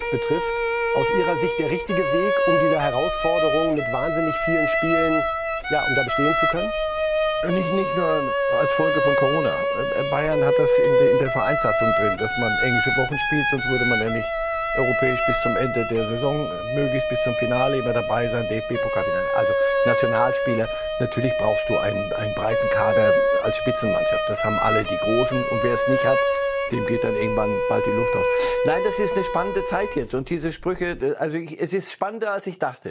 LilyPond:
\new Staff \with { instrumentName = "violin" } { \time 4/4 \tempo 4 = 64 ais'2 cis''4 dis''4 | e''2 fis''8 e''8 dis''4 | cis''2. b'4 | e''4 fis''4 gis''8 fis''8 e''4~ |
e''4 dis''2. | cis''2 dis''2 | cis''4 dis''4 e''8 dis''8 cis''4~ | cis''8 b'2.~ b'8 | }